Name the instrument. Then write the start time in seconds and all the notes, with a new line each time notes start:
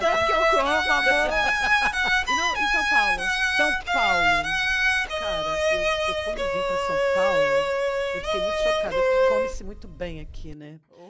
violin
0.00 E5
0.65 F#5
1.30 G#5
1.92 F#5
2.27 B5
2.55 G#5
3.18 F#5
3.86 F5
4.43 F#5
5.09 D#5
6.37 C#5
8.23 D#5
8.90 C5